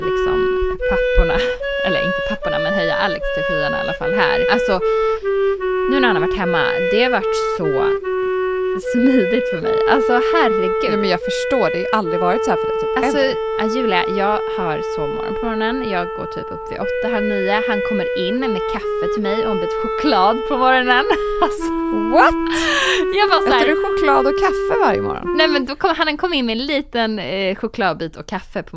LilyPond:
\new Staff \with { instrumentName = "clarinet" } { \time 4/4 \tempo 4 = 75 fis'4 b'4 cis''4 d''4 | cis''4 b'4 a'8 g'8 fis'4 | b'4 a'8 g'8 fis'4 b'4 | a'2 b'4 a'4~ |
a'1~ | a'4 b'2 a'8 gis'8 | a'2 gis'4 e'4~ | e'8 fis'8 g'2~ g'8 f'8 | }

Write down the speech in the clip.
liksom papporna, eller inte papporna, men höja Alex till skyarna i alla fall här. Alltså, nu när han har varit hemma, det har varit så smidigt för mig. Alltså herregud. Ja, men jag förstår, det har ju aldrig varit så här för dig typ. Alltså ever. Julia, jag har sovmorgon på morgonen. Jag går typ upp vid åtta, halv nio. Han kommer in med kaffe till mig och en bit choklad på morgonen. Alltså, What? jag bara så här, Äter du choklad och kaffe varje morgon? Nej men då kom, han kom in med en liten eh, chokladbit och kaffe på